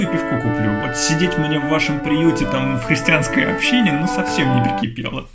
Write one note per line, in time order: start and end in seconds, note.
0.00 0.40 C#4
0.00 0.40 E4
0.00 2.03 A4
0.00 0.40 E5
0.40 2.82 D4
0.40 1.21 D4
0.40 2.41 F#5
1.21 1.59 D3
1.59 1.79 D4
1.83 2.03 C#4
2.03 2.22 B3
2.03 2.84 B4
2.22 2.40 A3
2.40 2.80 G3
2.40 3.62 E5
2.81 3.01 A3
2.81 3.02 C#4
2.81 4.03 A4
3.01 3.21 B3
3.01 3.22 D4
3.24 3.40 C#4
3.24 3.41 E4
3.40 3.61 A3
3.40 3.61 C#4
3.62 3.82 D4
3.62 4.84 D4
3.62 4.42 F#5
3.85 4.05 C#4
4.03 4.25 B3
4.03 4.83 B4
4.25 4.45 A3
4.42 4.84 G3
4.42 4.83 G5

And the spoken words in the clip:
и пивку куплю. Вот сидеть мне в вашем приюте, там, в христианской общине, ну, совсем не прикипело.